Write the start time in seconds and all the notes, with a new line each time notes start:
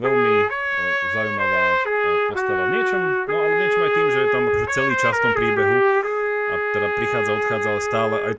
0.04 G#4
0.49 C#5
1.39 C5
1.85 G#4
2.35 F#4
3.27 G#4
4.67 C#5
4.90 C5
5.12 A#4
5.35 G#4
5.56 G4
6.03 G#4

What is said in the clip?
veľmi zaujímavá postava v niečom, no ale v niečom aj tým, že je tam akože celý čas v tom príbehu a teda prichádza, odchádza, ale stále aj